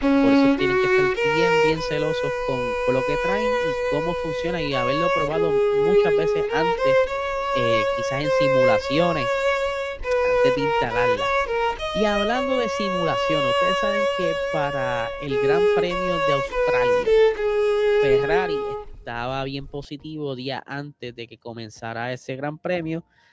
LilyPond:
\new Staff \with { instrumentName = "violin" } { \time 4/4 \tempo 4 = 102 cis'4 fis'4 ais'4 b'4~ | b'1 | cis''4 gis'2 ais'8 c''8 | cis''2 c''4 cis''4~ |
cis''4 b'4 ais'8 b'8 cis''8 ais'8 | dis''4 cis''2.~ | cis''2 gis'4 cis''4 | b'4 a'8 gis'2~ gis'8 | }